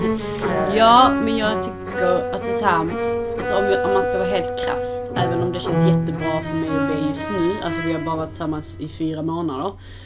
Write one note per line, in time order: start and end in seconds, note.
0.00 0.19 A3
0.19 0.43 G#3
0.46 0.94 F#3
0.94 1.42 C#4
1.42 1.91 F#3
1.93 2.41 B3
2.41 2.65 A#3
2.65 2.90 G#3
2.90 3.39 A#3
3.41 5.17 B3
5.17 5.65 B2
5.70 6.19 E3
6.19 6.43 E4
6.43 6.67 D#4
6.67 7.15 C#4
7.16 7.65 D#4
7.65 8.14 E4